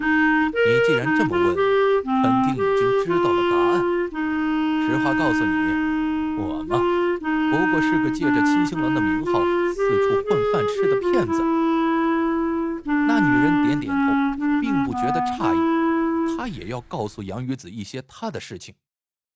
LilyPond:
\new Staff \with { instrumentName = "clarinet" } { \time 4/4 \tempo 4 = 117 dis'4 ais'4 dis'8 f'8 g'4 | c'4 g'4 f'2 | dis'1~ | dis'4 f'4 dis'2 |
d'4 dis'4 f'4 g'4 | gis'4 g'8 f'8 e'2~ | e'4 d'2 cis'4 | d'8 cis'8 b4 e'2 | }